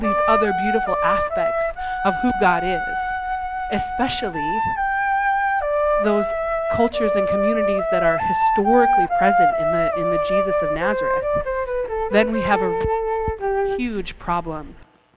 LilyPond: \new Staff \with { instrumentName = "flute" } { \time 4/4 \tempo 4 = 139 d''4 fis''4 d''4 e''4 | fis''1~ | fis''2 a''4 g''4~ | g''4 d''4 e''2 |
d''2 e''4 a''4 | g''4 f''4 e''4 d''4~ | d''4 c''4 d''8 c''8 b'8 a'8 | b'8 c''8 a'2 g'4 | }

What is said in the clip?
these other beautiful aspects of who God is, especially those cultures and communities that are historically present in the, in the Jesus of Nazareth, then we have a huge problem.